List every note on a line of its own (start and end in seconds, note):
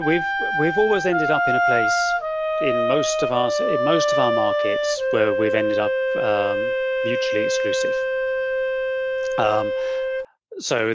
0.00 1.11 G5
1.11 2.20 F5
2.20 3.31 D#5
3.31 4.97 D5
4.97 10.25 C5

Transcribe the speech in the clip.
we've we've always ended up in a place in most of our in most of our markets where we've ended up um, mutually exclusive. Um, so